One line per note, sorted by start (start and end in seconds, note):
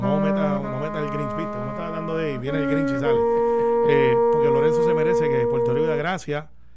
0.00 0.60 G3
0.61 2.41 G#3
2.45 3.02 C#4
3.02 6.02 A#3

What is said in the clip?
no meta, no meta el Grinch, viste, uno está dando de y viene el Grinch y sale. Eh, porque Lorenzo se merece que Puerto Rico dé gracias